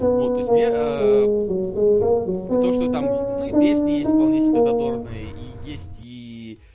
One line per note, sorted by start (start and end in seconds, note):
0.00 0.47 B3
0.47 0.97 A#3
0.97 1.48 G#3
1.48 1.73 F#3
1.75 2.01 G#3
2.01 2.26 A#3
2.26 2.49 F#3
2.49 2.99 B3
3.00 3.50 C#4
3.52 4.03 D4
4.04 4.53 D#4
4.53 5.03 A#3